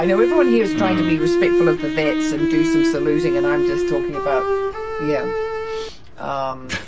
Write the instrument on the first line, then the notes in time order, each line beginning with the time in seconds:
viola
0.00 F4
0.61 D#4
1.18 F4
1.78 D#4
2.39 E4
2.94 F4
4.13 G4
4.72 A4